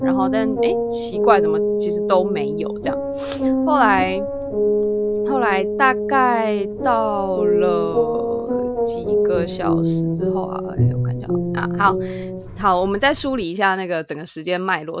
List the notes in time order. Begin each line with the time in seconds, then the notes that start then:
0.00 C4
0.56 A#3
1.12 G#3
2.84 C#4
3.39 C4
3.97 C#4
4.51 G#3
6.80 C#4
7.35 G#3
7.93 A#3
8.47 B3
8.75 A#3
9.05 G#3
9.33 F#3
9.62 E3
10.19 F#3
10.77 B2
11.27 F3
11.86 F#3